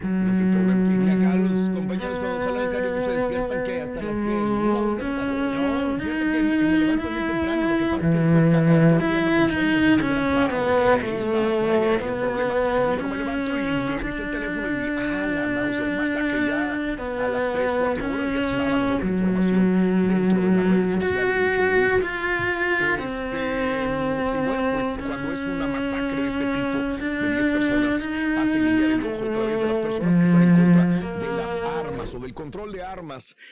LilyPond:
\new Staff \with { instrumentName = "cello" } { \time 4/4 \tempo 4 = 60 fis2 b2 | gis4 cis'4 dis'4 e'4 | e4 e'8 dis'8 cis'8 b8 a4 | b4 cis'4 d'2~ |
d'4 b4 cis'4 fis4~ | fis4 fis'4 f'4 c'4~ | c'4 cis'2 d'4 | dis'4 a4 f4 ais4 | }